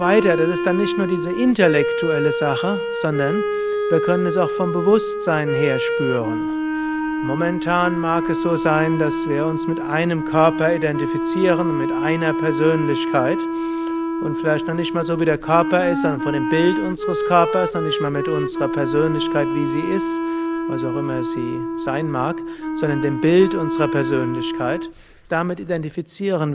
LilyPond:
\new Staff \with { instrumentName = "clarinet" } { \time 4/4 \tempo 4 = 77 f'2 ais'2 | gis'2. ais'4 | dis'2 e'2~ | e'4 dis'4 e'2~ |
e'2.~ e'8. dis'16~ | dis'16 cis'8 dis'4 gis'8 a'8 gis'8 fis'8 e'16~ | e'1~ | e'4 dis'4 e'2 | }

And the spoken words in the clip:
weiter. Das ist dann nicht nur diese intellektuelle Sache, sondern wir können es auch vom Bewusstsein her spüren. Momentan mag es so sein, dass wir uns mit einem Körper identifizieren, mit einer Persönlichkeit und vielleicht noch nicht mal so wie der Körper ist, sondern von dem Bild unseres Körpers, noch nicht mal mit unserer Persönlichkeit, wie sie ist, was auch immer sie sein mag, sondern dem Bild unserer Persönlichkeit. Damit identifizieren